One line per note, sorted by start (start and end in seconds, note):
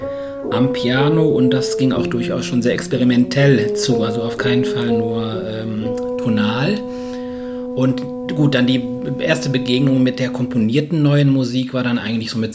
0.00 0.48 C#4
0.49 0.96 B3
0.96 1.93 A3
1.95 2.90 F3
2.90 3.38 F#3
3.39 3.88 G#3
3.89 4.37 A#3
4.38 4.87 G#3
4.87 5.30 A#3
5.30 5.79 F#3
5.82 10.65 B3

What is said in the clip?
am Piano und das ging auch durchaus schon sehr experimentell zu, also auf keinen Fall nur ähm, tonal. Und gut, dann die erste Begegnung mit der komponierten neuen Musik war dann eigentlich so mit